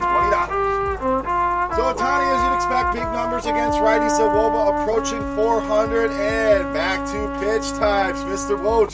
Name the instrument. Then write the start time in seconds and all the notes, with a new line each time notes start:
trombone
0.00 F4
0.49 G4
0.99 C4
1.24 F4
1.70 E4
1.98 F4
2.96 E4
3.44 D4
4.93 C#4